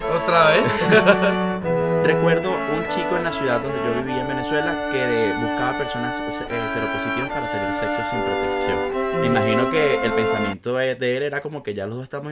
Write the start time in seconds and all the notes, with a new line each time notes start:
0.00 A3 E4 A4 C#5
0.42 G#3
0.79 F#3 F#4 D5
1.62 E3 B3 G#4 E5
2.43 A3 C#4 A4
2.84 B3 D4
3.22 C#4 E4
3.65 A3 C#4
4.04 D4 F#5
6.49 C#4 E4 G5
7.26 D4 F5
8.11 B3 G4
8.92 C4 E5
9.73 A3 A4 F5